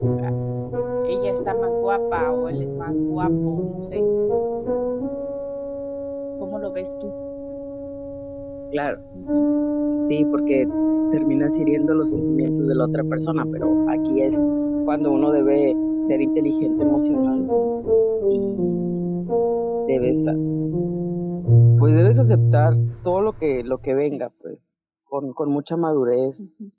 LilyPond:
\new Staff \with { instrumentName = "tuba" } { \time 4/4 \tempo 4 = 84 b,4 b4 ais4 b8 cis8 | dis8 e8 fis8 gis8 ais8 b8 cis'4~ | cis'1~ | cis'4 d'2 dis'4~ |
dis'4 dis2 dis'4 | d'4 dis'2~ dis'8 d'8 | c'8 ais8 a8 g8 f4 ais4 | dis4 f4 ais,2 | }